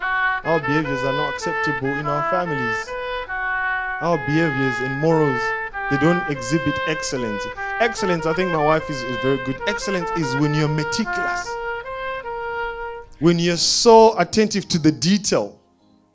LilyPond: \new Staff \with { instrumentName = "oboe" } { \time 4/4 \tempo 4 = 147 fis'4 gis'8 a'8 b'4. a'8~ | a'8 gis'8 e'4 a'4 b'4 | fis'2 gis'2~ | gis'8 a'4. g'4. c''8~ |
c''4. b'4 g'4 a'8 | ais'8 c''8 d''8 c''2 ais'8 | c''8 a'8 ais'8 a'8 ais'4 f'4 | ais'4 c''4 ais'2 | }